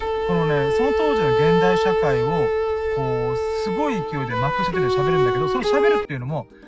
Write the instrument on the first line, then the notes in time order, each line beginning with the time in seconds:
violin
0.00 A4
4.29 B4
4.72 F#4
5.62 G#4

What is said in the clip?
このね、その当時の現代社会を、こう、すごい勢いで幕下っていうの喋るんだけど、その喋るっていうのも、